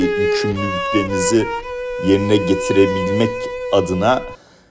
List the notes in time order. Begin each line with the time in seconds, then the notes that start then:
0.00 G#4
0.55 C#5
1.08 B4
1.38 A#4
1.62 B4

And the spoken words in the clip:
yükümlülüklerinizi yerine getirebilmek adına